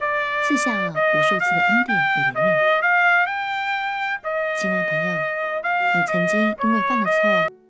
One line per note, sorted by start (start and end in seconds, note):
0.00 0.94 D5
0.94 1.39 D#5
1.39 1.86 F5
1.87 2.34 G5
2.35 2.81 D#5
2.81 3.26 F5
3.26 4.20 G5
4.23 5.63 D#5
5.63 6.07 F5
6.07 6.54 D#5
6.58 7.04 C#5
7.04 7.48 D#5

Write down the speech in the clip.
赐下了无数次的恩典与怜悯。亲爱的朋友，你曾经因为犯了错，